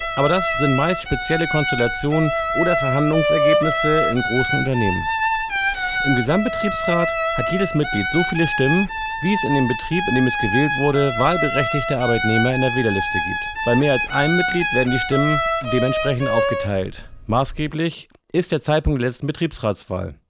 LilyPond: \new Staff \with { instrumentName = "violin" } { \time 4/4 \tempo 4 = 115 e''2 fis''2 | e''2 d''4 e''4 | fis''4 a''4. g''8 fis''4 | e''2. fis''4 |
gis''4 a''2 gis''4~ | gis''4 e''2 fis''4 | gis''2 a''8 gis''8 fis''4 | gis''8 fis''8 e''4 dis''4 cis''4 | }